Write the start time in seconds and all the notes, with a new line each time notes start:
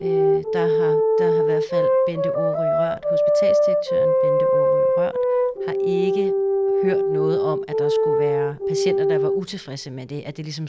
0.00 G4
0.43 A4
1.69 C5
2.14 C#5
2.34 D5
2.54 E5
3.02 D5
3.86 C5
5.12 B4
5.56 G4
7.68 A4
8.59 G4